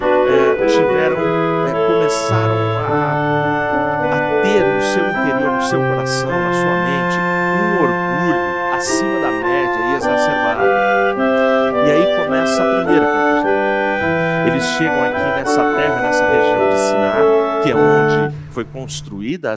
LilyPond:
<<
  \new Staff \with { instrumentName = "clarinet" } { \time 4/4 \tempo 4 = 105 b'2. cis''4~ | cis''4 fis''2. | g''2. a''4~ | a''2.~ a''8 ais''8~ |
ais''8 a''4 g''4 f''4 e''8~ | e''8 d''4 e''4 fis''4 g''8~ | g''4. fis''4 g''8 fis''4~ | fis''4 e''2 fis''4 | }
  \new Staff \with { instrumentName = "clarinet" } { \time 4/4 fis'4 e'8 fis'8 gis'4 a'4~ | a'2. b'4~ | b'4 c''2.~ | c''1~ |
c''4. d''4 b'4 c''8~ | c''8 d''4 c''8 b'8 a'4 b'8~ | b'2. a'4 | b'2 a'2 | }
  \new Staff \with { instrumentName = "trombone" } { \time 4/4 d'8 cis'8 b4 e'2~ | e'4 d'2.~ | d'4 e'8 f'8 g'4 f'4~ | f'2.~ f'8 g'8~ |
g'8 f'4 d'4 g'4.~ | g'2~ g'8 d'4.~ | d'8 e'4. d'8 e'8 fis'8 e'8 | d'2 cis'4 a4 | }
  \new Staff \with { instrumentName = "tuba" } { \time 4/4 b8 a8 gis8 fis8 e4 a4 | a,4 d4 d'8 cis'8 b8 a8 | g4 c'4 c4 f4~ | f2~ f8 f'4 e'8~ |
e'8 f'4 b4 g4 c'8~ | c'8 b4 c'4 d'4 g8~ | g8 e4 b4 cis'8 d'8 cis'8 | b8 a8 g4 a4 d4 | }
>>